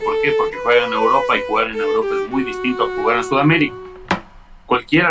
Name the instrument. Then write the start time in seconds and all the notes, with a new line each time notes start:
violin
0.00 A4
0.52 B4
1.72 A4
2.02 G4
2.31 F#4